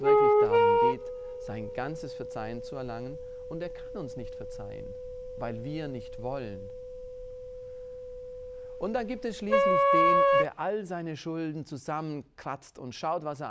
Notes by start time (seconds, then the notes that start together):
0.00 G#4
0.48 A#4
0.94 B4
9.49 C#5